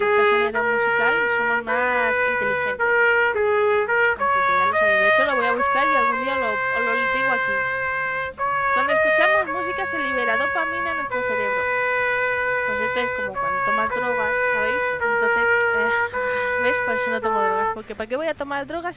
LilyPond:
\new Staff \with { instrumentName = "trumpet" } { \time 4/4 \tempo 4 = 108 gis'4 ais'2 b'4~ | b'4 ais'4 gis'4 ais'8 cis''8~ | cis''8 dis''4 cis''16 c''16 cis''4 c''4~ | c''2. cis''4 |
dis''4 cis''2. | b'1 | cis''4 b'2 ais'4~ | ais'4 b'2 a'4 | }